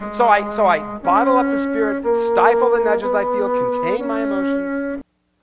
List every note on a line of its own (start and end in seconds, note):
0.00 1.00 G#3
1.02 2.02 C#4
2.03 3.00 A#3
3.00 3.98 B3
3.98 4.98 C#4